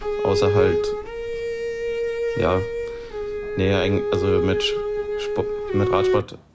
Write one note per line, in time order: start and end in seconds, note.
0.01 1.04 G#4
1.05 3.10 A#4
3.10 5.69 G#4
5.69 6.21 F#4